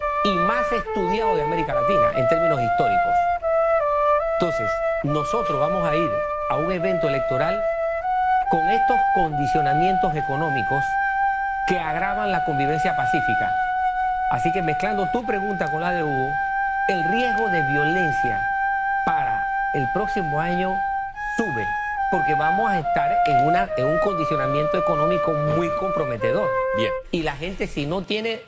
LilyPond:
\new Staff \with { instrumentName = "flute" } { \time 4/4 \tempo 4 = 71 d''4 a'4 d''8 e''8 f''4 | e''8 d''8 e''4 d''2 | e''4. fis''8 g''4 fis''4 | g''2 fis''2~ |
fis''2 g''2~ | g''1~ | g''4 gis''4 g''4 f''4 | dis''8 d''2~ d''8 c''4 | }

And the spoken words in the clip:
y más estudiado de América Latina en términos históricos. Entonces, nosotros vamos a ir a un evento electoral con estos condicionamientos económicos que agravan la convivencia pacífica. Así que mezclando tu pregunta con la de Hugo, el riesgo de violencia para el próximo año sube, porque vamos a estar en, una, en un condicionamiento económico muy comprometedor. Bien. Y la gente si no tiene